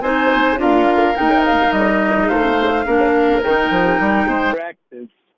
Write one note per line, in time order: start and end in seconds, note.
0.00 0.57 C4
0.00 0.57 D#4
0.00 0.59 C5
0.00 0.57 G#5
0.57 1.14 D4
0.57 1.13 F4
0.57 2.28 A#4
0.57 1.16 F5
1.15 2.85 D#4
1.15 1.71 D#4
1.15 1.44 G5
1.45 1.72 F5
1.71 2.28 G3
1.71 2.28 D#5
2.28 2.85 A3
2.28 2.85 C5
2.28 3.41 F5
2.85 3.42 A#3
2.85 3.42 D4
2.85 4.27 A#4
3.43 3.70 D#3
3.43 4.54 D#4
3.43 4.54 G5
3.70 3.98 F3
3.99 4.26 G3
4.26 4.54 G#3
4.26 4.54 C5